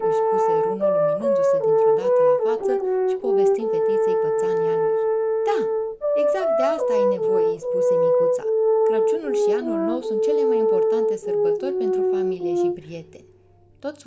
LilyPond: \new Staff \with { instrumentName = "horn" } { \time 4/4 \tempo 4 = 150 a'2 d''4 cis''4 | a'4 b'4 a'8 g'8 fis'4 | g'4 a'2.~ | a'2. d''4 |
e''4 b'4 a'4 b'4~ | b'4 a'2 gis'4 | e'4 a'2. | gis'4 fis'2 f'4 | }